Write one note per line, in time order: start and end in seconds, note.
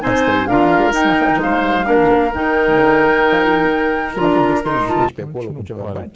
0.00 0.47 C4
0.00 0.46 D#4
0.00 0.48 C5
0.00 0.46 G#5
0.46 0.92 D4
0.46 0.94 F4
0.46 1.41 A#4
0.46 0.92 F5
0.92 1.37 D#4
0.92 1.84 D#4
0.92 1.40 G5
1.37 1.83 G#3
1.37 1.86 C5
1.37 2.34 F5
1.84 2.32 A#3
1.84 2.30 D4
1.84 5.09 A#4
2.32 4.17 D#3
2.32 4.14 D#4
2.32 4.14 G5
4.14 4.64 D4
4.14 4.60 F4
4.14 4.60 A#5
4.63 4.86 D#4
4.63 5.09 D#4
4.63 4.87 C6
4.87 5.09 F4
4.87 5.09 A5